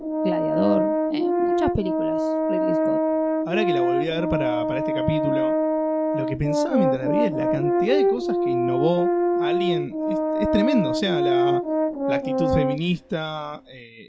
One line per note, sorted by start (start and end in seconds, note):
0.00 1.17 D#4
1.17 1.75 F4
1.75 3.48 D#4
3.48 4.06 F4
4.08 6.41 D#4
6.42 6.68 D4
6.68 6.97 C4
7.01 7.29 D4
7.29 7.58 D#4
7.58 7.87 F4
7.87 8.16 G4
8.17 9.89 F4
9.89 11.04 D#4
11.04 11.63 F4
11.63 11.92 D#4
11.93 12.21 C#4
12.21 12.79 C4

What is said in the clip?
Gladiador, eh, muchas películas, Ridley Scott. Ahora que la volví a ver para, para este capítulo, lo que pensaba mientras la veía es la cantidad de cosas que innovó Alien. Es, es tremendo. O sea, la, la actitud feminista, eh,